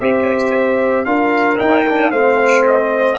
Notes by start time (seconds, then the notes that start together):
0.00 C4 G4 C5 E5
1.05 D4 F4 A#4 F5
1.58 D#4 G5
1.88 D4
2.10 A3 C4 C5 F5
2.67 D#5